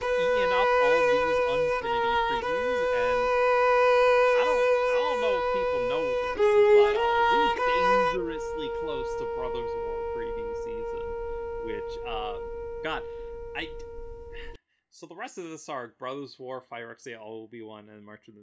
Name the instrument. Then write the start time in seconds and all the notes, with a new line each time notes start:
violin
0.01 B4
1.81 A#4
2.42 B4
6.37 G#4
6.95 A#4
7.57 B4
8.17 A#4